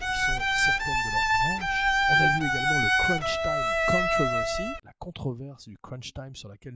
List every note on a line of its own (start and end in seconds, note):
0.00 0.39 F#5
0.39 0.79 G5
0.79 1.59 A5
1.60 2.40 G5
2.40 3.20 F#5
3.21 4.80 E5